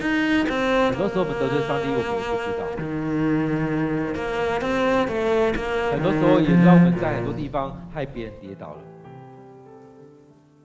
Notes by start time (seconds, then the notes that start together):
0.00 D#4
0.49 C4
0.93 A#3
2.78 D#3
4.15 A#3
4.61 C4
5.07 A3
5.55 A#3
5.97 D#3
6.47 F3
6.94 A#2